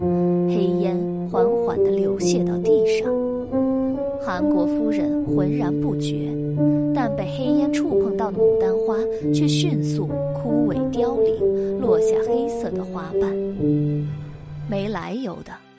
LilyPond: \new Staff \with { instrumentName = "tuba" } { \time 4/4 \tempo 4 = 137 f2. ais4 | g4 f4 a4 b4 | c'4 cis'4 d'2 | d2. d'4 |
cis'4 d'4 g4 a4~ | a4 d2 cis'4 | d'8 c'8 ais8 a8 g4 a4 | ais4 fis4 g4 d4 | }